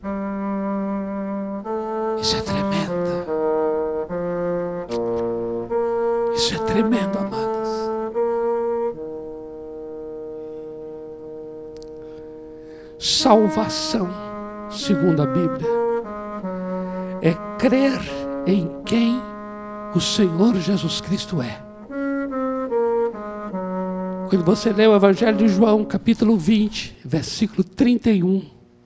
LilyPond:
\new Staff \with { instrumentName = "bassoon" } { \time 4/4 \tempo 4 = 74 g2 a4 g8 f8 | dis4 f4 ais,4 ais4 | a8 g8 a4 ais4 dis4~ | dis1~ |
dis16 dis'4 gis4 cis'8 c'8 ais8 gis16~ | gis16 fis4 gis4 cis4 gis8.~ | gis2. cis'8 c'8 | ais8 gis8 fis4 gis4 cis4 | }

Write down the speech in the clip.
Isso é tremendo. Isso é tremendo, amados. Salvação, segundo a Bíblia é crer em quem o Senhor Jesus Cristo é. Quando você lê o Evangelho de João, capítulo 20, versículo 31,